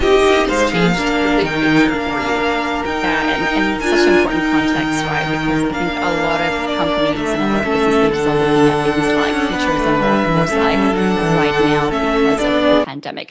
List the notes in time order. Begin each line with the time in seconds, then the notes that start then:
0.00 C4 D#4 G4 D#5
0.24 A#3
0.47 G#3 C5 F5
0.72 F3 G#4
0.92 A#3 D4 A#4
1.42 D#3 D#4 G5
1.88 A#3 D4 F5
2.85 D#4 G5
3.79 D4 F4 G#5
4.26 D#4 G5
4.76 D#3
5.70 A#3 D4 F5
6.66 D5
7.16 A3 E5
7.39 G3
7.63 A3 C#4 A4
8.11 D3 D4 F#5
9.06 D4
9.31 C#4
9.51 B3 B4
9.77 A3
10.00 G3 E5
10.25 E3
10.48 A3 C#4 A4
10.73 G3
10.93 F#3 D4 F#5
11.21 E3
11.41 D3
11.89 A3 C#4 E5
12.38 B3 D4 D5
12.63 G#4